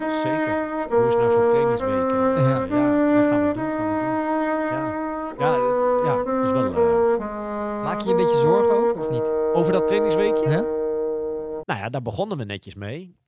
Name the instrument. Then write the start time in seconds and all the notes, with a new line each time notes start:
bassoon
0.00 D#4
0.90 A#3
1.78 C4
2.68 D4
3.55 D#4
5.37 B3
6.24 C4
6.74 A#3
7.18 G#3
8.05 A#3
8.96 D#3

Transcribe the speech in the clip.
Zeker. Hoe is nou zo'n trainingsweek en alles? Ja. Ja, ja nee, gaan we doen, gaan we doen. Ja, ja, ja het is wel... eh, Maak je je een beetje zorgen ook, of niet? Over dat trainingsweekje? Ja? Nou ja, daar begonnen we netjes mee.